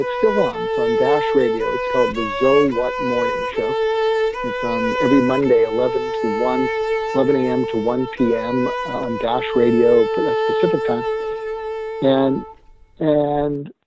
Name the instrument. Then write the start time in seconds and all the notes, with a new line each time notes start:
violin
0.00 B4
0.53 A4
1.59 B4
2.14 C#5
2.71 B4
3.54 A4
4.33 B4
5.43 A4
8.17 B4
9.26 A4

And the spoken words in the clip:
It's still on, it's on Dash Radio. It's called the Zo What Morning Show. It's on every Monday, 11 to 1, 11 a.m. to 1 p.m. Uh, on Dash Radio, but that's Pacific time. And and